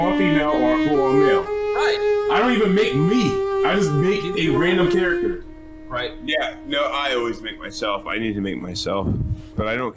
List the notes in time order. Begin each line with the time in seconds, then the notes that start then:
0.00 D4
0.48 D#4
0.93 G4
1.44 G#4
2.43 G4
4.41 F4
5.39 D#4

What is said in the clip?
on female or a full on male. Right. I don't even make me. I just make a random character. Right. Yeah, no, I always make myself. I need to make myself. But I don't